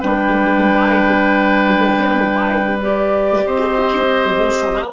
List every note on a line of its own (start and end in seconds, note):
0.00 3.45 G3
0.00 2.79 D4
0.00 3.45 B4
0.00 2.77 G5
2.79 4.85 G4
2.79 3.46 D5
3.45 4.83 C4
3.45 4.83 C5
3.45 4.84 D#5